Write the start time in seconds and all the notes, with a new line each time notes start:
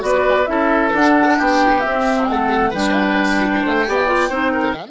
0.00 B3 F#4 B4 D5
0.45 C#4 E4 A4 E5
0.92 D4 F#5
1.38 B3 G4 G5
1.80 C4 E5
2.27 A3 A4 F#5
2.69 G3 D4 B4 G5
3.62 A3 C5
3.86 B3 G4 D5
4.06 F4
4.29 C4 D#4 C5
4.52 A#4